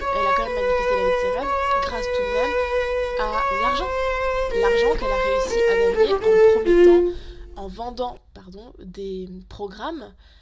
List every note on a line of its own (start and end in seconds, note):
0.00 0.44 C#5
0.44 1.40 B4
1.42 1.89 C#5
1.89 3.32 B4
3.32 3.80 C#5
3.80 4.50 C5
4.50 4.98 A#4
5.00 5.48 C5
5.49 5.95 A#4
5.95 6.07 A4
6.07 6.19 G4
6.21 6.65 A4
6.65 7.13 F4